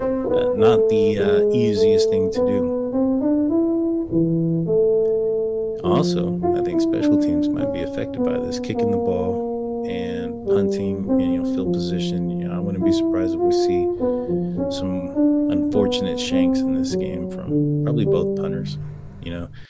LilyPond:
\new Staff \with { instrumentName = "tuba" } { \time 4/4 \tempo 4 = 103 c'8 b8 a4 gis4 a4 | b4 c'8 d'8 e'4 e4 | a2 f4 f'8 e'8 | d'4 cis'4 b4 ais4~ |
ais2 g4 c'4 | f2 e'4 f'4 | b8 f8 cis'4 d'4 b4 | c'4 fis4 d4 g4 | }